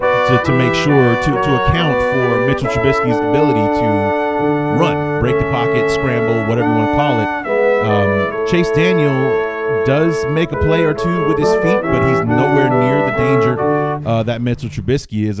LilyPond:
<<
  \new Staff \with { instrumentName = "trumpet" } { \time 4/4 \tempo 4 = 137 d''4 e''4 d''4 cis''4 | d''2 e''4 fis''4~ | fis''1 | e''2. fis''4~ |
fis''4 e''4 d''4 cis''4~ | cis''1 | b'4 cis''4 d''4 e''4 | fis''4 e''2 d''4 | }
  \new Staff \with { instrumentName = "horn" } { \time 4/4 b'2. ais'4 | b'2 a'2~ | a'1~ | a'1~ |
a'4 b'2 a'4~ | a'1 | b'4 a'2 g'4 | fis'4 b'4 a'2 | }
  \new Staff \with { instrumentName = "trombone" } { \time 4/4 fis'4 g'4 fis'2~ | fis'4 g'4 e'4 d'4~ | d'1 | cis'2. d'4~ |
d'4 b4 e'2~ | e'1~ | e'2 a8 b8 cis'4 | d'2 cis'4 fis'4 | }
  \new Staff \with { instrumentName = "tuba" } { \time 4/4 b4 e4 b4 fis4 | b2 cis'4 d'4~ | d'2 d2 | a2. d'4~ |
d'4 gis2 a4~ | a1 | gis4 a8 gis8 fis4 e4 | d4 g4 a4 d4 | }
>>